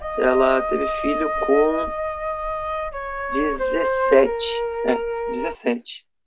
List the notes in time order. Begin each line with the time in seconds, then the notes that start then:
0.00 D#5
2.91 C#5
3.58 C5
4.24 A#4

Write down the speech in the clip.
ela teve filho com 17. É, 17.